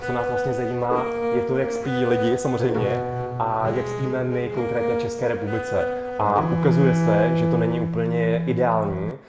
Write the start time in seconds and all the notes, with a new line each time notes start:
0.00 B3
0.95 A#3
1.85 B3
2.77 B2
3.65 G#3
4.56 A#3
5.46 B3
6.38 E3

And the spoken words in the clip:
co nás vlastně zajímá, je to, jak spí lidi samozřejmě, a jak spíme my konkrétně v České republice. A ukazuje se, že to není úplně ideální